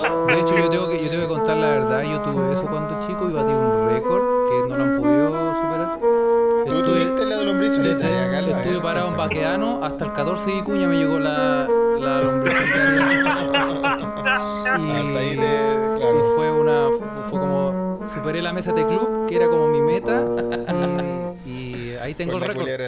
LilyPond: \new Staff \with { instrumentName = "bassoon" } { \time 4/4 \tempo 4 = 90 e2 a4 gis8 fis8 | gis4 a4 b4 cis'8 d'8 | e'4 ais4 c'4 cis'4 | fis4 gis4 cis4 gis4 |
cis'4 c'8 ais8 c'4 cis'4 | cis4 gis2 a4 | ais4. gis8 fis4 gis4 | a4 ais4 ais,4 f4 | }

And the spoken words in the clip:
de hecho yo tengo que yo tengo que contar la verdad, yo tuve eso cuando chico y batí un récord que no lo han podido superar. ¿Tú Estuve- tuviste la de lombriz solitaria, desde- Carlos? Estuve ver, parado en. Baqueano hasta el 14 de Vicuña me llegó la, la lombriz solitaria. y, Hasta ahí te- claro. y fue una fue, fue como superé la mesa de club, que era como mi meta y, y ahí tengo Con el la récord.